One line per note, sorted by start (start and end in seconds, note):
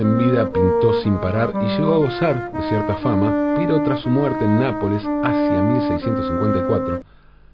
0.00 0.50 C4
0.52 1.02 A#3
1.02 1.52 G#3
1.52 1.99 G3
1.99 2.49 F4
2.52 3.00 D#4
3.00 4.00 D4
4.03 5.02 D#4
5.02 6.00 D4
6.00 7.00 C4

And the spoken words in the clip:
en vida pintó sin parar y llegó a gozar de cierta fama, pero tras su muerte en Nápoles hacia 1654,